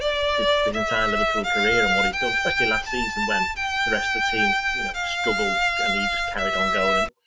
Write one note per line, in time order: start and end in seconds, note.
0.00 0.71 D5
0.73 1.43 E5
1.43 2.12 F5
2.12 2.83 G5
2.86 3.56 A5
3.56 4.93 G5
4.93 6.35 F5
6.37 7.08 E5